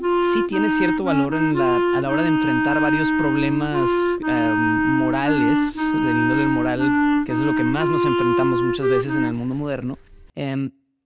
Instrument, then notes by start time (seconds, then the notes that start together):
clarinet
0.00 F4
0.49 D#4
1.01 C#4
1.28 D#4
1.53 F4
2.05 D#4
3.70 F4
4.19 D#4
5.20 D4
5.74 D#4
6.75 D4
7.25 D#4
7.77 F4
8.79 G4
9.04 D#4